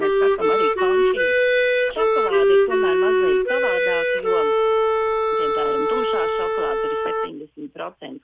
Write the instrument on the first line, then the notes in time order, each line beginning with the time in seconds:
clarinet
0.00 G4
0.38 A4
0.76 F#4
1.15 B4
1.95 A4
2.30 G4
2.68 F#4
3.45 B4
4.22 A4